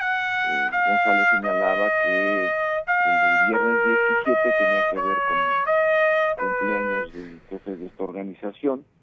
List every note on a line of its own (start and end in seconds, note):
0.00 0.71 F#5
0.71 1.42 F5
1.43 2.84 D#5
2.87 3.53 F5
3.53 4.23 A#4
4.24 4.95 D#5
4.95 5.66 C#5
5.66 6.36 D#5
6.38 7.08 B4